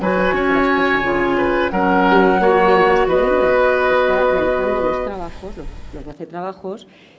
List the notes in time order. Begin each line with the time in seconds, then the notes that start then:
0.00 F#3 F#4 B4 G#5
0.33 C#4 C#5
1.02 C#3 F4
1.37 B4
1.69 F#3 C#4 A#4 F#5
2.39 A#3 F#4 C#5
3.07 B3 B4 D#5